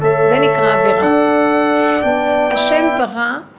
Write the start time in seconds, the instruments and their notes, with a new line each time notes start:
0.00 tuba A3, trombone A4, horn C#5, trumpet E5
1.01 tuba D4, horn D5, trumpet F#5
2.01 tuba B3, trombone D4, trumpet G5
2.53 trombone E4